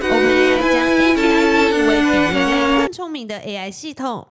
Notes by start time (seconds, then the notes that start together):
0.00 D#4 F#4 B4 F#5
0.58 E4 G#5
1.15 C#4 A4 A5
1.70 D4 F#5
2.03 B4
2.31 A#3 C#4 C#5